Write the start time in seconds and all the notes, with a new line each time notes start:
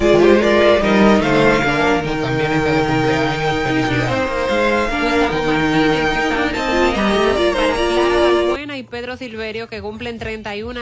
0.00 G#3 F4 G#4 D5
0.19 G4 C5
0.39 F4 A#4 D5
0.81 G3 D#4 A#4 D#5
1.19 A3 C5 F5
1.64 A#3 D4 A#4
2.03 D#3 D#4 G5
3.66 D#4
3.86 D4
4.07 C4 C5
4.27 A#3
4.48 G#3 F5
4.88 A#3 D4 A#4
5.30 D#3 D#4 G5
6.12 D#4
6.34 D4
6.52 C4 D#5 A5
6.71 F4
6.95 G3 G4 A#5
7.16 A3
7.35 A#3 F4 D5
7.53 D#4 C5
7.76 F4 D5